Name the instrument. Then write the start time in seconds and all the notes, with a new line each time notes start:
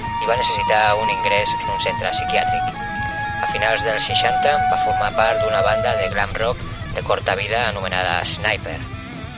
flute
0.00 A#5
2.01 F#5
2.73 G#5
4.07 F#5
5.11 E5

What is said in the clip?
i va necessitar un ingrés en un centre psiquiàtric. A finals dels 60 va formar part d'una banda de glam rock de corta vida anomenada Sniper.